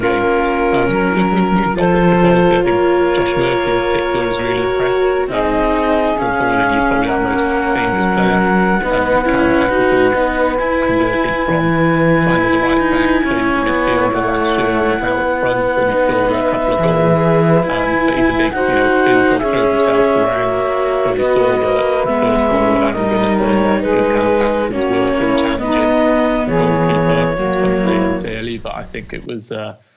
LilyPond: <<
  \new Staff \with { instrumentName = "clarinet" } { \time 4/4 \tempo 4 = 68 ais'2 c''4 cis''4~ | cis''2 dis''4 f''4 | fis''1 | gis''1 |
fis''2~ fis''8 e''4. | gis''4 fis''4 e''2 | dis''4 e''4 dis''8 cis''8 b'4 | cis''4 dis''4 cis''2 | }
  \new Staff \with { instrumentName = "saxophone" } { \time 4/4 f'4 ais'4 a'4 ais'4~ | ais'2 gis'2 | ais'2 b'2~ | b'2. cis''4~ |
cis''4 b'2.~ | b'4 c''4 cis''2 | b'2 ais'4 gis'4 | fis'8 e'8 dis'4 gis'4 fis'8 e'8 | }
  \new Staff \with { instrumentName = "viola" } { \time 4/4 cis'2 f'2~ | f'4 fis'4 dis'4 cis'4~ | cis'2 dis'8 e'8 fis'8 dis'8 | e'1~ |
e'2 dis'4 gis'4 | e'4 fis'4 gis'4 fis'4~ | fis'4 b8 cis'8 dis'2 | cis'4 b2 ais4 | }
  \new Staff \with { instrumentName = "cello" } { \time 4/4 ais4 fis4 f4 ais4~ | ais2 c'4 cis'4 | ais4 fis4 b8 cis'8 dis'8 b8 | e'4 e4 e'8 dis'8 cis'8 b8 |
a4 b2 e4 | e'4 dis'4 cis'4 ais4 | b8 ais8 gis4 g4 gis4 | ais4 b4 e4 fis4 | }
>>